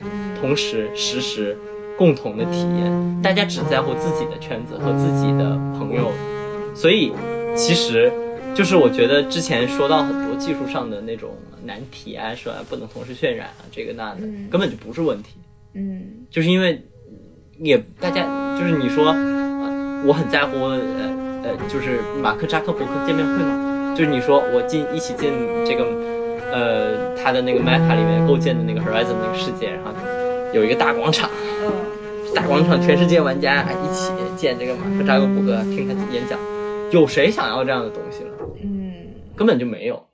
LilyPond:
\new Staff \with { instrumentName = "double bass" } { \time 4/4 \tempo 4 = 50 gis2 f4 dis4 | cis4 gis4 ais4 c'4 | cis'4 gis2.~ | gis2. cis'4~ |
cis'4 c'4 gis4 cis'4 | b4 ais4 b4 e4 | fis4 b8 ais8 gis4 f4 | fis4 g4 gis2 | }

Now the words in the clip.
嗯同时实时共同的体验，大家只在乎自己的圈子和自己的朋友，所以其实就是我觉得之前说到很多技术上的那种难题啊，说不能同时渲染啊，这个那的，嗯根本就不是问题，嗯就是因为也大家就是你说呃，我很在乎呃呃，就是马克扎克伯克见面会吗？就是你说我进一起进这个 呃他的那个 Meta 里面构建的那个 Horizon 那个世界，然后 有一个大广场，嗯大广场全世界玩家一起见这个马克扎克伯格，听他演讲，有谁想要这样的东西了？嗯，根本就没有。